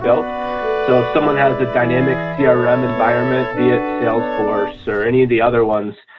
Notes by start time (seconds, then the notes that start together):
0.00 B3 F#4 B4 D5
0.60 A3
1.19 G#3 E4
1.79 E3 G#4
2.37 A3 A4 C#5
2.93 B3
3.53 D4 F#4 B4
4.12 B3 D4 C#5
4.44 D5